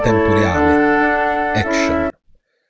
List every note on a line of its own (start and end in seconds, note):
0.00 0.50 A3
0.00 0.50 E4
0.00 2.09 A4
0.00 0.54 C#5
0.50 0.99 D3
0.50 1.61 D4
0.50 1.63 F#5
0.99 1.60 D4
1.63 2.10 C#4
1.63 2.10 E4
1.63 2.10 E5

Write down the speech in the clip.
tempo reale, action.